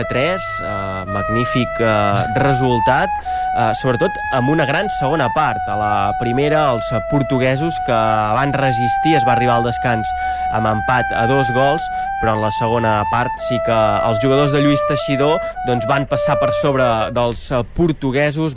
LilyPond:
\new Staff \with { instrumentName = "flute" } { \time 4/4 \tempo 4 = 112 e''2 dis''4 e''4 | fis''4 a''8 gis''8 fis''4 gis''4~ | gis''4 fis''8 gis''16 a''16 fis''2 | e''2 fis''2 |
g''2 fis''2 | g''2 fis''8 g''8 a''4~ | a''4 e''2 d''4 | e''4 fis''8 e''8 d''4 cis''4 | }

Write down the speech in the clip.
a 3, eh, magnífic eh, resultat, eh, sobretot amb una gran segona part. A la primera, els portuguesos que van resistir, es va arribar al descans amb empat a dos gols, però en la segona part sí que els jugadors de Lluís Teixidor doncs, van passar per sobre dels portuguesos,